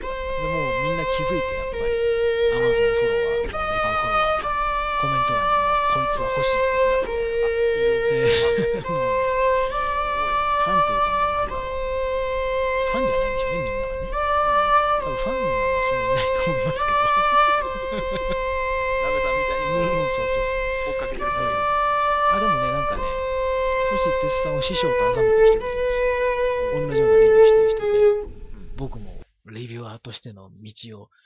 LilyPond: \new Staff \with { instrumentName = "viola" } { \time 4/4 \tempo 4 = 68 c''2 ais'2 | dis''4 d''2 c''4 | ais'2 c''4 d''4~ | d''4 c''2. |
d''4 c''2 d''4 | c''1 | d''2 c''2 | b'8 a'8 b'4. a'4 gis'8 | }